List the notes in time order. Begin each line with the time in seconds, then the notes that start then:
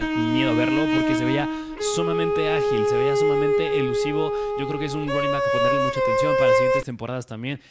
0.00 D#4
1.78 G#4
5.07 C#5
5.94 C5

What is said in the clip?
miedo verlo porque se veía sumamente ágil, se veía sumamente elusivo. Yo creo que es un running back a ponerle mucha atención para siguientes temporadas también